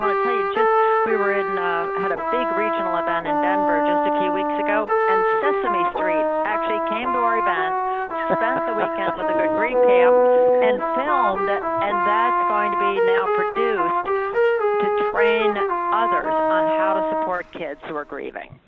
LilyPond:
\new Staff \with { instrumentName = "trombone" } { \time 4/4 \tempo 4 = 111 g'4 a'4 g'2 | e'2 d'2~ | d'4 a'4 g'8 f'8 dis'4 | e'4 f'4 fis'4 e'4~ |
e'4 dis'4 b2 | e'8 f'8 g'8 e'8 f'2 | ais'8 gis'8 g'8 f'8 g'8 ais'8 gis'4 | ais'8 gis'16 g'16 f'4 dis'2 | }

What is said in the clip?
want to tell you, just we were in uh, had a big regional event in Denver just a few weeks ago, and Sesame Street actually came to our event, spent the weekend with a good grief camp, and filmed, and that's going to be now produced to train others on how to support kids who are grieving.